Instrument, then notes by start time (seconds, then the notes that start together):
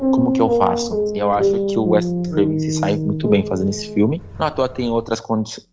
tuba
0.00 C4
0.46 A#3
0.89 G#3
1.38 G3
1.84 F3
2.30 D#3
3.22 G#3